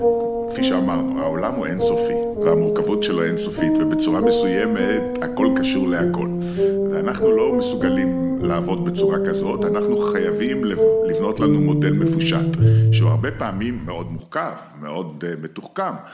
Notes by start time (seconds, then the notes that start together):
0.00 A#3
0.56 C4
1.17 C#4
1.78 A#3
2.35 G#3
3.56 D#4
4.20 A#3
4.77 B3
5.37 C4
5.98 F3
6.56 G3
7.19 A3
7.49 B3
7.80 C4
8.41 F3
8.96 G3
9.56 G#3
10.76 A3
11.38 D3
11.97 E3
12.58 A2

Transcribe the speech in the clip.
כפי שאמרנו, העולם הוא אינסופי, והמורכבות שלו אינסופית, ובצורה מסוימת הכל קשור להכל. ואנחנו לא מסוגלים לעבוד בצורה כזאת, אנחנו חייבים לבנות לנו מודל מפושט, שהוא הרבה פעמים מאוד מורכב, מאוד אה, מתוחכם,